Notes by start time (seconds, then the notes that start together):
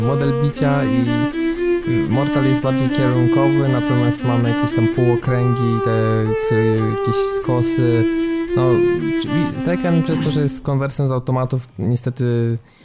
0.00 A#3
0.56 C4
1.06 D4
1.33 E4
1.56 F4
1.83 E4
2.11 D4
2.63 C4
2.89 D4
3.14 E4
3.65 D4
4.19 C4
4.44 D4
4.70 E4
4.95 F4
5.25 G4
6.25 A4
6.78 G4
7.44 E4
8.48 F4
9.00 E4
9.26 D4
9.53 C4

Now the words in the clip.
Model bicia i Mortal jest bardziej kierunkowy, natomiast mamy jakieś tam półokręgi, te jakieś skosy, no, Tekken przez to, że jest konwersją z automatów, niestety